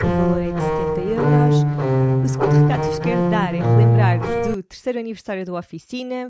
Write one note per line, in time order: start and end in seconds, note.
0.01 0.59 F3
0.59 1.19 D#3
1.21 1.80 D3
1.80 2.41 C3
2.45 2.75 D3
2.75 3.03 D#3
3.03 3.61 F3
3.61 4.22 A#2
4.25 4.54 A#3